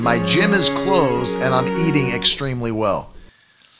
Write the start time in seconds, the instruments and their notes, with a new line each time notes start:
0.00 cello F3, viola C#4, violin G#4 C#5
0.57 cello C#3
1.14 cello F#3, violin A#4
1.72 violin F#4